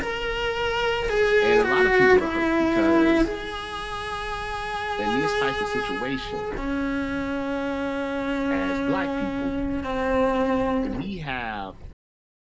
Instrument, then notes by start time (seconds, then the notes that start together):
cello
0.00 A#4
1.09 G#4
1.64 F#4
2.19 E4
3.25 G#4
6.57 C#4
9.83 C4